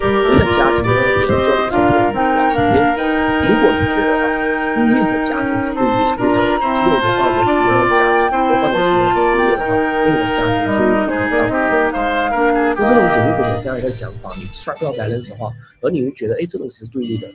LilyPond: <<
  \new Staff \with { instrumentName = "flute" } { \time 4/4 \tempo 4 = 141 d''2. dis''4 | f''4 g''4 f''4 g''4~ | g''1~ | g''4. a''4 ais''4.~ |
ais''8 a''2 g''4.~ | g''8 a''4. g''2~ | g''8 f''8 dis''4 c''8 d''8 dis''4 | f''2 dis''2 | }
  \new Staff \with { instrumentName = "oboe" } { \time 4/4 ais'2 d''4 c''4 | ais'1~ | ais'1~ | ais'4. c''4 ais'4 c''8~ |
c''4. d''2 c''8~ | c''4. d''4 ais'4.~ | ais'2 gis'4 g'4 | c''4 ais'8 gis'8 g'2 | }
  \new Staff \with { instrumentName = "clarinet" } { \time 4/4 g'4 f'4 g'2 | f'4 dis'4 d'4 dis'4~ | dis'1~ | dis'2~ dis'8 f'4 c'8~ |
c'8 f'2. e'8~ | e'8 f'2 dis'4.~ | dis'1~ | dis'4 d'4 ais2 | }
  \new Staff \with { instrumentName = "bassoon" } { \time 4/4 g8 a8 ais4 b4 c'4 | d'4 c'4 ais4 dis'4~ | dis'4 dis2~ dis8 dis'8~ | dis'8 cis'4 c'4 d'4 e'8~ |
e'8 f'8 e'8 d'8 c'8 ais4 c'8~ | c'8 f4 ais4 dis4.~ | dis4 g4 gis8 ais8 c'8 ais8 | gis4 ais4 dis2 | }
>>